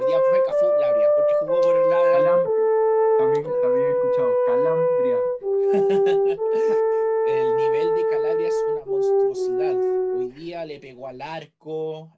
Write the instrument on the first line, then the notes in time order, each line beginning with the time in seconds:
horn
0.00 C5
0.50 D5
1.47 C5
2.45 A4
3.44 B4
5.41 G4
6.37 A4
8.86 G4
9.33 F#4